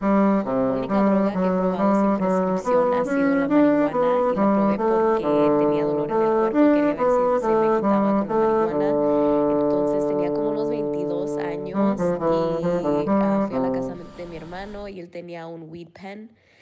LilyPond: \new Staff \with { instrumentName = "bassoon" } { \time 4/4 \tempo 4 = 138 g4 c4 g4 fis4 | g4 fis4 b4 cis'4 | d'4 b4 g4 a4 | d2 a4 d'4 |
b4 a4 g4 a4 | d1~ | d2. g8 f8 | e4 f8 d8 g4 c4 | }